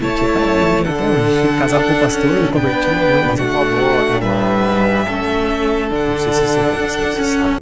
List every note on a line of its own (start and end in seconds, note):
0.00 0.85 A3
0.00 0.85 E4
0.00 0.85 C#5
0.00 0.84 A5
0.84 1.69 D3
0.84 5.07 D4
0.84 2.54 A4
0.84 2.53 F#5
1.69 2.11 D4
2.11 2.53 C#4
2.53 3.37 B3
2.53 3.37 B4
2.53 3.36 G5
3.36 4.21 A3
3.36 4.21 F#4
3.36 4.20 F#5
4.20 5.05 G3
4.20 5.05 B4
4.20 5.89 E5
5.05 5.91 A3
5.05 5.90 C#4
5.05 7.58 A4
5.90 6.73 D3
5.90 7.16 D4
5.90 7.58 F#5
6.73 7.15 D4
7.16 7.58 C#4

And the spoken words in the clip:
minha tia tá lá no Rio de Janeiro até hoje, casada com um pastor, a Mas a tua avó, ela. Não sei se essa informação você sabe,